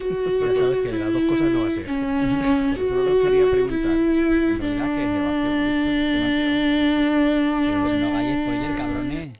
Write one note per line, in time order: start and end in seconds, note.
0.00 0.91 F#4
0.91 1.84 E4
1.87 2.76 C#4
2.76 3.68 F#4
3.69 4.61 E4
4.61 9.22 D4